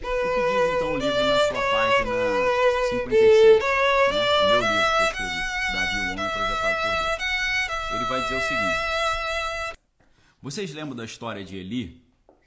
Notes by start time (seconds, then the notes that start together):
0.03 B4
1.00 D5
1.54 C#5
2.04 B4
3.10 A4
3.60 C#5
4.11 D5
4.61 E5
5.13 F#5
6.17 E5
7.18 F#5
7.68 E5